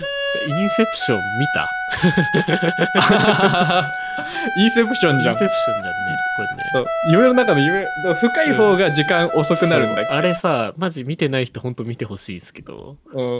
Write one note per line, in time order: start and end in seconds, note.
0.01 0.48 C#5
0.48 0.98 E5
0.98 1.98 F#5
1.98 2.48 G#5
2.48 4.33 F#5
4.33 4.82 G5
4.84 5.33 F#5
5.33 5.81 E5
5.81 6.55 F#5
6.56 6.81 G5
6.84 7.32 E5
7.32 7.82 G5
7.82 8.81 F#5
8.83 9.27 G5
9.27 10.39 E5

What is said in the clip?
インセプション見た？インセプションじゃん。インセプションじゃんね。これね。そう。夢の中の夢深い方が時間遅くなるんだっけ、そうあれさ、マジ見てない人ほんと見てほしいんですけど、うん。